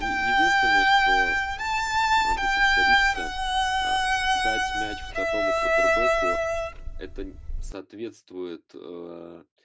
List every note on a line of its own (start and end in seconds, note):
0.00 1.58 G5
1.58 2.37 A5
2.37 3.14 G5
3.14 5.12 F#5
5.14 6.72 E5